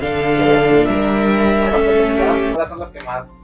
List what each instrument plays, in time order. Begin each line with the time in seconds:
0.00 cello D3, viola D4, violin A4 F5
0.85 cello G3, violin A#4 E5
1.71 cello A3, viola C#4, violin A4
2.16 violin G4